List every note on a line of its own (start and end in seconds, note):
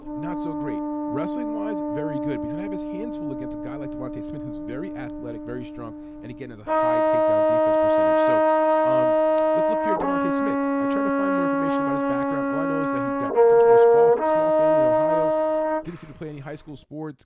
0.00 6.67 D4
6.67 10.00 D#4
10.01 13.33 C#4
13.33 14.17 A#3
14.17 15.84 D#4